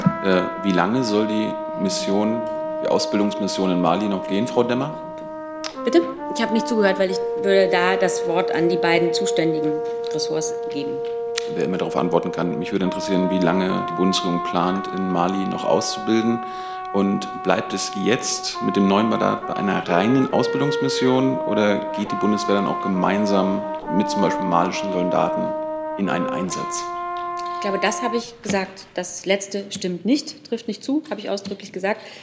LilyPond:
\new Staff \with { instrumentName = "trombone" } { \time 4/4 \tempo 4 = 68 e'4 dis'2.~ | dis'2~ dis'8 c'8 d'4 | ais1~ | ais2~ ais8 dis'4 f'8~ |
f'8 fis'2.~ fis'8~ | fis'4 f'4 fis'8 gis'8 ais'4 | dis'4 f'4 dis'4 d'4 | dis'4. c'8 f'2 | }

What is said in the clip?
äh, wie lange soll die Mission, die Ausbildungsmission in Mali noch gehen, Frau Demmer? Bitte? Ich habe nicht zugehört, weil ich würde da das Wort an die beiden zuständigen Ressorts geben. Wer immer darauf antworten kann. Mich würde interessieren, wie lange die Bundesregierung plant, in Mali noch auszubilden. Und bleibt es jetzt mit dem neuen Mandat bei einer reinen Ausbildungsmission oder geht die Bundeswehr dann auch gemeinsam mit zum Beispiel malischen Soldaten in einen Einsatz? Ich glaube, das habe ich gesagt. Das letzte stimmt nicht, trifft nicht zu, habe ich ausdrücklich gesagt.